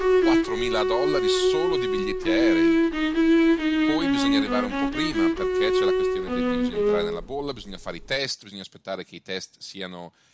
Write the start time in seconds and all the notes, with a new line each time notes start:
0.00 F#4
0.22 E4
0.44 F#4
2.24 E4
2.92 D#4
3.14 E4
3.57 D#4
3.99 C#4
4.46 B3
4.70 C#4
4.92 D#4
5.13 E4
5.36 F#4
6.27 B3
6.72 G#3